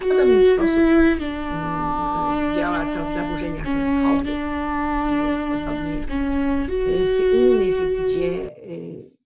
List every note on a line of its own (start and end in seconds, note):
0.01 0.59 F#4
0.59 1.19 E4
1.19 3.62 D4
3.64 4.25 C#4
4.25 6.06 D4
6.08 6.68 C#4
6.68 8.48 F#4